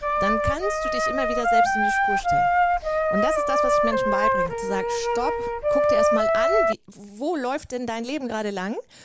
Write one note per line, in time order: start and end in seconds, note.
0.01 0.57 D5
0.59 1.43 D#5
1.43 1.65 F5
1.65 2.21 G5
2.23 2.79 F5
2.82 3.36 D#5
3.36 3.91 D5
3.91 4.47 C5
4.49 5.61 A#4
5.62 6.17 D5
6.17 6.73 E5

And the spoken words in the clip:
dann kannst du dich immer wieder selbst in die Spur stellen. Und das ist das, was ich Menschen beibringe, zu sagen, stopp, guck dir erstmal an, wie, wo läuft denn dein Leben gerade lang?